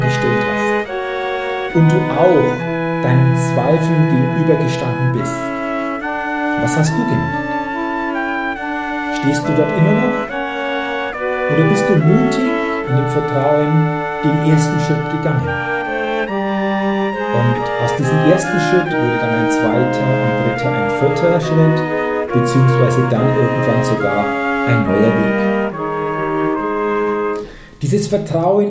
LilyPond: <<
  \new Staff \with { instrumentName = "trumpet" } { \time 4/4 \tempo 4 = 70 dis''4 fis''2 gis''4~ | gis''2 e''4 fis''4 | a''4. g''8 fis''4 e''4 | fis''4 d''4 e''4 fis''4~ |
fis''2 g''4 ais''4~ | ais''4 gis''4 g''4 f''4~ | f''4 dis''4 cis''4 dis''4 | f''4 dis''4 cis''4 c''4 | }
  \new Staff \with { instrumentName = "clarinet" } { \time 4/4 b'4 cis''4 b'2~ | b'2 a'2~ | a'2. b'4 | cis''4 b'4 a'2~ |
a'2 ais'8 c''8 d''4 | c''8 d''8 dis''8 f''8 ais'4 c''4 | ais'8 gis'8 fis'8 gis'8 ais'4 gis'4~ | gis'4 ais'4 gis'8 g'8 gis'4 | }
  \new Staff \with { instrumentName = "saxophone" } { \time 4/4 gis'4 fis'4 dis'4 e'4~ | e'2. d'4 | e'8 d'8 e'4 d'2 | cis'4 fis'8 g'8 fis'8 e'8 d'4~ |
d'2. g'4 | gis'4 g'8 f'8 dis'2 | d'4 dis'4 f'4 dis'4 | cis'4. ais8 dis'2 | }
  \new Staff \with { instrumentName = "cello" } { \time 4/4 gis4 ais4 b4 e4~ | e2 cis'4 d'4 | cis'2 d'4 gis4 | ais4 b4 cis'4 d'4~ |
d'2 ais8 a8 g4 | gis8 ais8 c'8 d'8 dis'4 gis4 | ais4 b4 ais4 c'4 | cis'4 g4 dis4 gis4 | }
>>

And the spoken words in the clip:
gestellt hast und du auch deinen Zweifeln gegenübergestanden bist. Was hast du gemacht? Stehst du dort immer noch? Oder bist du mutig und im Vertrauen den ersten Schritt gegangen? Und aus diesem ersten Schritt wurde dann ein zweiter, ein dritter, ein vierter Schritt, beziehungsweise dann irgendwann sogar ein neuer Weg. Dieses Vertrauen